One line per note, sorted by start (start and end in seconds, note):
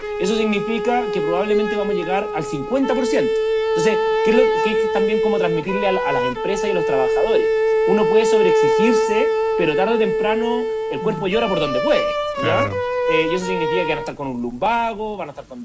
0.00 2.82 G#4
2.82 5.64 A4
5.67 6.34 B4
6.34 11.28 A4
11.31 12.34 D5
12.34 12.70 C#5
12.70 13.40 B4
13.40 14.10 A#4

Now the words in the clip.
Eso significa que probablemente vamos a llegar al 50%. Entonces, ¿qué es, lo, qué es también como transmitirle a, la- a las empresas y a los trabajadores? Uno puede sobreexigirse, pero tarde o temprano el cuerpo llora por donde puede. ¿ya? Claro. Eh, y eso significa que van a estar con un lumbago, van a estar con